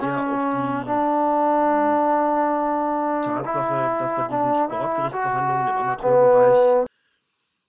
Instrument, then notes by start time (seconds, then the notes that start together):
trombone
0.00 C#4
0.86 D4
3.45 E4
4.30 D4
4.69 E4
5.12 F#4
6.02 B3